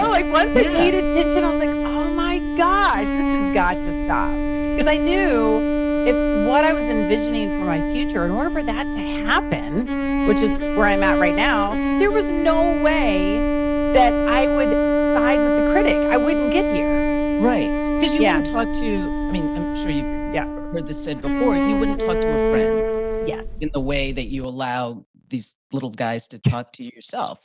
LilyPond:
\new Staff \with { instrumentName = "viola" } { \time 4/4 \tempo 4 = 82 d'1 | cis'4 d'2.~ | d'1~ | d'4. cis'4 d'4. |
cis'8 d'2.~ d'8~ | d'1~ | d'1~ | d'4 cis'4 a2 | }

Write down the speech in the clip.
know, like once I Yeah. paid attention, I was like, oh my gosh, this has got to stop. Because I knew if what I was envisioning for my future, in order for that to happen, which is where I'm at right now, there was no way that I would side with the critic. I wouldn't get here. Right. Because you Yeah. wouldn't talk to, I mean, I'm sure you've Yeah. heard this said before, you wouldn't talk to a friend Yes. in the way that you allow these little guys to talk to yourself.